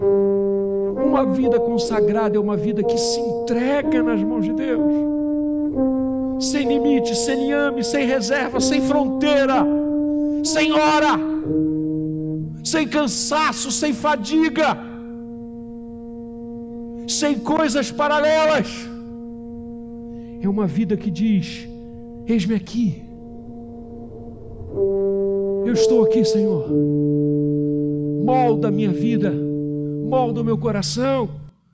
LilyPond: \new Staff \with { instrumentName = "tuba" } { \time 4/4 \tempo 4 = 63 g4 c'8 ais8 gis4 ais4 | dis'4 d'4 c'4 ais4~ | ais4 c'4 d'4 dis'4 | dis4 ais2.~ |
ais1~ | ais1~ | ais2 g4 a4 | d1 | }